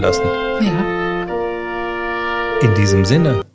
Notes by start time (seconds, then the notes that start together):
0.00 A3 C4 C5 F5
0.63 F3 F4 A4 D#5
1.26 A#3 A#4 D5
2.50 A3
2.85 G3 G4
3.17 D#5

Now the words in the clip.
lassen. Ja. In diesem Sinne,